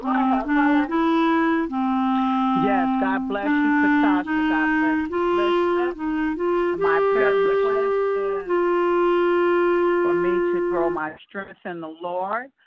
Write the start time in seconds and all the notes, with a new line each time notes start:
0.00 C4
0.44 D4
0.87 E4
1.68 C4
3.42 D4
4.23 D#4
5.09 F4
5.94 D#4
6.35 F4
6.77 G4
8.45 F4